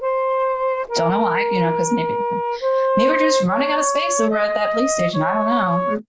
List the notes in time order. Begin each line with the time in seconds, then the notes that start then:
0.00 C5
0.88 A#4
2.59 C5
3.46 C#5
4.30 D#5
5.11 C#5